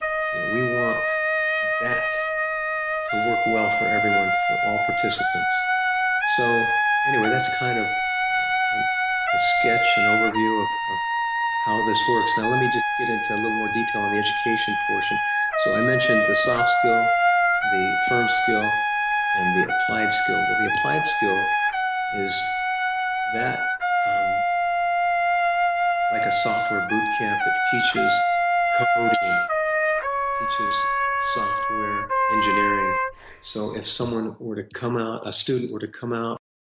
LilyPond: \new Staff \with { instrumentName = "trumpet" } { \time 4/4 \tempo 4 = 58 dis''2. f''4~ | f''4 fis''4 gis''4 fis''4~ | fis''4 f''4 ais''2 | gis''2. dis''4 |
f''4 fis''4 gis''4 fis''4 | gis''4 fis''2 f''4~ | f''2 gis''8 fis''8 f''4~ | f''8 dis''8 cis''2 c''4 | }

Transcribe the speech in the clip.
you know, we want that to work well for everyone, for all participants. So anyway, that's kind of uh, a, sketch, an overview of, of how this works. Now, let me just get into a little more detail on the education portion. So I mentioned the soft skill, the firm skill, and the applied skill. Well, the applied skill is that um, like a software boot camp that teaches coding, teaches software engineering. So if someone were to come out, a student were to come out